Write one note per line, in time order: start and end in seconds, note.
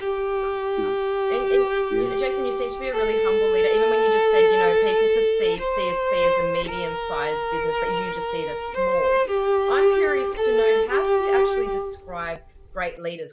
0.00 2.92 G4
2.92 5.58 A4
5.58 6.64 C5
6.67 8.74 A#4
8.74 9.27 C5
9.27 10.33 G4
10.36 10.89 A4
10.89 11.95 G4